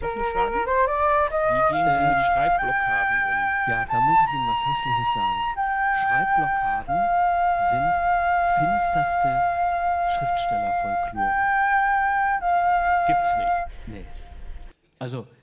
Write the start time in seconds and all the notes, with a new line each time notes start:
0.01 A#4
0.65 C5
0.86 D5
1.30 D#5
1.72 F5
2.58 G5
3.88 A5
4.26 A#5
5.55 G5
6.87 F5
11.14 G5
12.40 F5